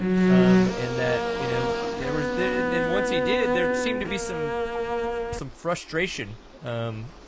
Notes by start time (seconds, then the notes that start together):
0.00 F#3
0.67 A#3
2.03 B3
4.06 A#3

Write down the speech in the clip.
Um, and that you know there was, there, and once he did, there seemed to be some some frustration um,